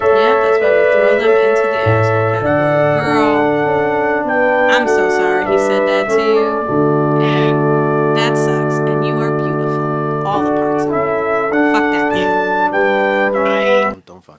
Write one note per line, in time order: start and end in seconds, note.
0.00 0.92 A3
0.00 0.60 A4
0.00 0.60 C#5
0.00 2.42 E5
0.60 1.20 B4
0.60 1.21 D5
0.92 1.20 G#3
1.20 1.80 A3
1.20 3.03 A4
1.20 2.41 C#5
1.84 2.41 A2
2.41 3.02 D3
2.41 3.02 D5
2.41 4.26 F#5
3.02 3.64 D4
3.02 6.06 D4
3.02 4.23 A4
3.64 4.23 C#4
4.23 4.84 B3
4.23 4.83 B4
4.23 4.85 G5
4.83 5.44 A3
4.83 5.44 F#4
4.83 5.45 F#5
5.45 6.07 G3
5.45 6.05 B4
5.45 6.34 E5
6.06 6.67 A3
6.06 6.65 C#4
6.06 6.65 A4
6.34 10.89 D5
6.65 10.32 D3
6.65 10.29 A3
6.65 10.28 F#4
10.30 10.93 D4
10.30 10.89 F#4
10.30 12.71 A4
10.89 11.50 C#4
10.89 11.49 E4
10.89 11.52 E5
11.50 12.10 D4
11.50 13.34 D4
11.50 12.10 F#5
12.10 12.72 F#3
12.10 12.71 A5
12.71 13.93 G3
12.71 13.92 B4
12.71 13.32 G5
13.33 13.62 C#4
13.33 13.94 E5
13.62 13.92 B3